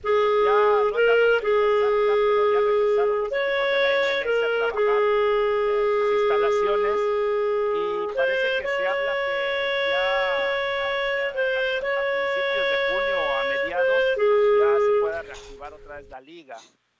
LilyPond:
\new Staff \with { instrumentName = "clarinet" } { \time 4/4 \tempo 4 = 127 gis'2 ais'4 gis'4~ | gis'2. cis''4~ | cis''4 ais'4 gis'2~ | gis'1~ |
gis'4~ gis'16 c''4 cis''4.~ cis''16~ | cis''1 | c''4 cis''2.~ | cis''4 c''4 gis'2 | }